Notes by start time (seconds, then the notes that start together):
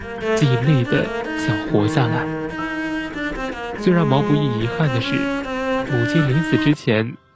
0.01 A#3
0.21 A3
0.42 A#3
0.64 C4
0.85 D4
1.05 A#3
1.24 D#4
1.69 D#3
2.49 D#4
3.14 D4
3.35 C4
3.52 A#3
3.77 G#3
4.62 A#3
4.85 C4
5.02 C#4
5.44 C4
5.88 D4
6.30 D#4